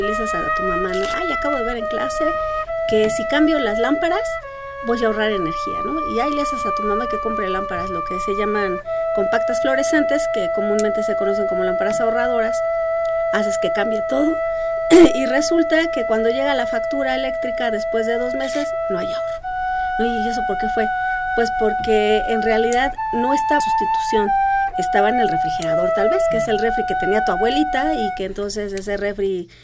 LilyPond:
\new Staff \with { instrumentName = "flute" } { \time 4/4 \tempo 4 = 68 dis''4 e''4 dis''4 e''4~ | e''4 cis''4 d''2~ | d''2 e''2~ | e''1~ |
e''1~ | e''2 fis''2~ | fis''2 a''4. g''8 | fis''4 e''4 fis''2 | }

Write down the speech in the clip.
le dices a tu mamá, ¿no? Ay, acabo de ver en clase que si cambio las lámparas voy a ahorrar energía, ¿no? Y ahí le haces a tu mamá que compre lámparas, lo que se llaman compactas fluorescentes, que comúnmente se conocen como lámparas ahorradoras, haces que cambie todo y resulta que cuando llega la factura eléctrica después de dos meses, no hay ahorro. ¿No? ¿Y eso por qué fue? Pues porque en realidad no está sustitución, estaba en el refrigerador tal vez, que es el refri que tenía tu abuelita y que entonces ese refri